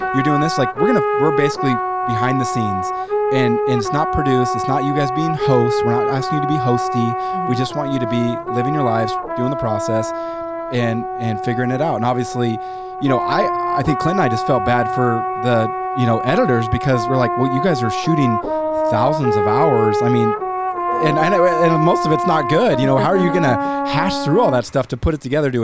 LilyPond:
\new Staff \with { instrumentName = "trombone" } { \time 4/4 \tempo 4 = 78 fis'4 gis'4 fis'2 | gis'4 fis'2 gis'4 | fis'2 e'4 fis'4 | e'2 fis'2~ |
fis'4 f'4 fis'2~ | fis'2 f'4 fis'8 f'8 | dis'4 gis'4. fis'8 f'4~ | f'4. dis'8 cis'2 | }